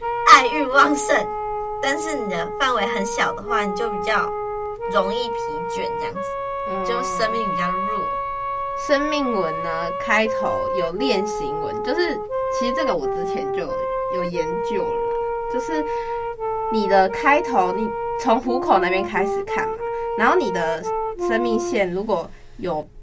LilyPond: \new Staff \with { instrumentName = "saxophone" } { \time 4/4 \tempo 4 = 88 ais'4 gis'2. | ais'4 gis'2 ais'4~ | ais'4 cis''2.~ | cis''2. c''4 |
gis'2 c''4 g'4 | c''4 ais'2. | a'4 ais'2 f'4 | g'8 a'8 ais'4. a'8 f'4 | }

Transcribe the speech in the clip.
爱欲旺盛。但是你的范围很小的话，你就比较容易疲倦，这样子，就生命比较弱。嗯、生命纹呢，开头有练形纹，就是其实这个我之前就有研究了啦，就是你的开头，你从虎口那边开始看嘛，然后你的生命线如果有